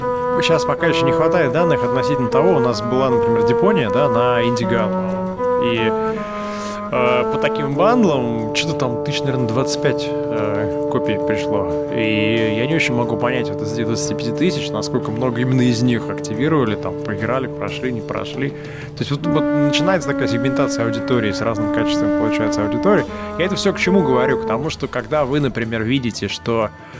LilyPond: \new Staff \with { instrumentName = "bassoon" } { \time 4/4 \tempo 4 = 78 b4 e4 b4 ais8 gis8 | ais4 b4 fis4 b8 a8 | gis4 a4 d2~ | d1~ |
d1~ | d1~ | d4 d'4 cis'2 | d'2 gis4 a4 | }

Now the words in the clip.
сейчас пока еще не хватает данных относительно того, у нас была, например, Депония, да, на Индигал, И по таким бандлам что-то там тысяч, наверное, 25 э, копий пришло. И я не очень могу понять вот из этих 25 тысяч, насколько много именно из них активировали, там, поиграли, прошли, не прошли. То есть вот, вот начинается такая сегментация аудитории с разным качеством получается аудитория. Я это все к чему говорю? К тому, что когда вы, например, видите, что